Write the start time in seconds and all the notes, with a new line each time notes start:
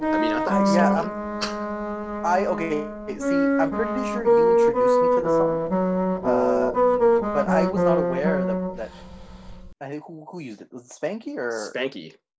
0.00 D#4
0.49 G3
0.98 G#3
3.18 C#4
3.71 G#3
4.23 A#3
4.72 B3
5.22 E3
5.69 F#3
6.21 B2
6.73 B3
6.98 A#3
7.20 G#3
7.46 F#3
7.75 F3
8.22 F#3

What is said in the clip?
I mean, I thought I, we yeah. I'm. I okay. See, I'm pretty sure you introduced me to the song, uh, but I was not aware that that. I think who who used it was it Spanky or Spanky.